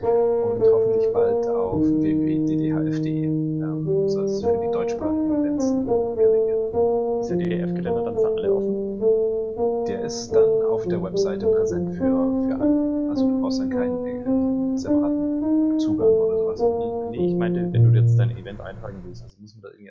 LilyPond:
\new Staff \with { instrumentName = "tuba" } { \time 4/4 \tempo 4 = 105 ais4 a4 ais4 dis4~ | dis2~ dis8. g4 ais16~ | ais8. dis'8 d'8 c'8 ais8 a4 ais16~ | ais8. f4 ais8 a8 g4 a16~ |
a8. ais4~ ais16 a4 f8 g8 | a8 f8 c'4 d'4 c'4 | b4 c'4 d'4 dis'4 | a4 ais4 f4 ais,4 | }